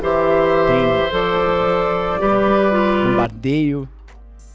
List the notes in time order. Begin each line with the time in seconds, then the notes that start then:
0.00 E3 G4 C5 E5
1.10 F3 A4 D5
2.19 G3 G4 B4
2.71 F4